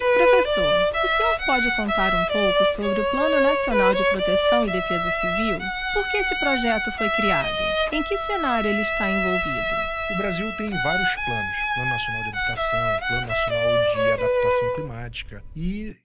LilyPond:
\new Staff \with { instrumentName = "violin" } { \time 4/4 \tempo 4 = 129 b'4 d''4 e''4 fis''4 | e''4 d''4 cis''2 | b'8 cis''8 d''4 e''2 | fis''2. e''4 |
dis''4 e''2.~ | e''2. fis''4 | gis''2~ gis''8 fis''8 e''4 | fis''8 e''8 d''4 cis''8 b'4. | }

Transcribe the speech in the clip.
Professor, o senhor pode contar um pouco sobre o Plano Nacional de Proteção e Defesa Civil? Por que esse projeto foi criado? Em que cenário ele está envolvido? O Brasil tem vários planos: Plano Nacional de Habitação, Plano Nacional de Adaptação Climática, e